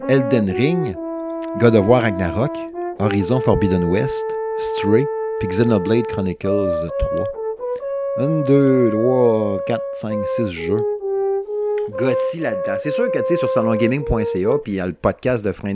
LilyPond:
\new Staff \with { instrumentName = "horn" } { \time 4/4 \tempo 4 = 131 cis'4 fis'4 e'2~ | e'2 f'8 g'8 a'4~ | a'1~ | a'2 d''4 cis''4 |
a'8 b'8 cis''2.~ | cis''2 c''4 gis'4 | g'4 gis'4 c''4 cis''4 | c''2~ c''8 ais'4 a'8 | }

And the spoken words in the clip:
Elden Ring. God of War Ragnarok, Horizon Forbidden West, Stray, puis Xenoblade Chronicles 3. 1, 2, 3, 4, 5, 6 jeux. Gotti là-dedans. C'est sûr que tu sais, sur salongaming.ca, puis il y a le podcast de fin